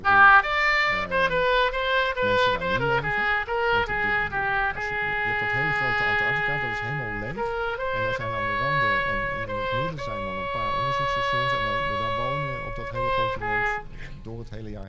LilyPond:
\new Staff \with { instrumentName = "oboe" } { \time 4/4 \tempo 4 = 139 g'4 d''4. c''8 b'4 | c''4 b'4 c''8 ais'8 gis'4 | ais'4 gis'4 g'4 gis'4~ | gis'1~ |
gis'4 ais'4 c''4 cis''4~ | cis''2 c''4 cis''4~ | cis''1~ | cis''2 c''4 gis'4 | }